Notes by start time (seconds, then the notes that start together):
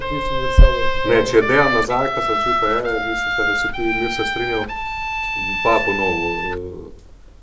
0.00 C5
1.40 D5
1.89 E5
2.84 F5
3.72 G5
4.68 A5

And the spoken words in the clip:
v Kmicu vrsali. Ne, če je dejan nazaj, ko se čuva, pa je, mislim, da se tudi mir se strinjal, pa ponovo. Uh,